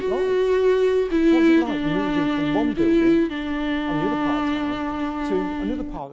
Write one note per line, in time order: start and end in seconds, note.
0.00 1.08 F#4
1.11 1.65 E4
1.65 2.73 D4
2.76 3.29 E4
3.29 5.99 D4